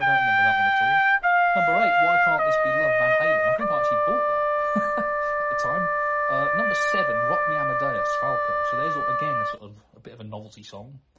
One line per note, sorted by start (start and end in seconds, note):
0.00 1.20 G5
1.22 2.38 F5
2.38 3.58 D#5
3.59 9.58 D5